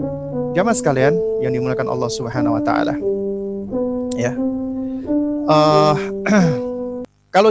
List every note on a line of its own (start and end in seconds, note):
0.00 0.32 C#4
0.32 0.97 B3
0.97 2.32 A3
2.34 3.00 D4
3.00 3.67 G3
3.71 4.36 B3
4.36 5.03 C4
5.06 5.70 D4
5.70 6.37 G3
6.38 7.05 B3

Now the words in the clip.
Jamaah sekalian yang dimulakan Allah Subhanahu wa taala. Ya. Uh, kalau